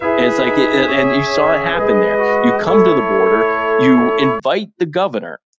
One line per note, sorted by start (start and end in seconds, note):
0.00 0.45 E4
0.00 2.17 G#4
0.00 0.87 B4
0.00 1.76 E5
0.45 0.87 D#4
0.87 1.75 C#4
0.87 1.72 C#5
1.72 2.65 G#3
1.72 2.60 B4
1.72 2.65 D#5
2.17 2.62 F#4
2.62 4.40 A3
2.62 4.40 E4
2.62 4.39 A4
2.62 4.40 C#5